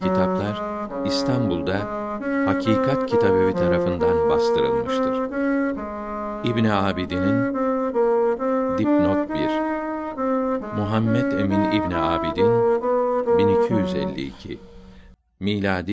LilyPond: \new Staff \with { instrumentName = "bassoon" } { \time 4/4 \tempo 4 = 136 fis4 gis4 cis2 | gis4 cis'4 c'4 ais4 | f4 ais2 c'4 | cis'4 gis2. |
cis'4 c'4 ais4 c'4 | d'4 dis'2 c'4 | gis4 cis'4 dis'4 e'4 | ais4 b4 ais4 fis4 | }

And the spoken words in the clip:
kitaplar İstanbul'da Hakikat Kitabevi tarafından bastırılmıştır. İbn Abidin'in dipnot 1 Muhammed Emin İbn Abidin 1252 miladi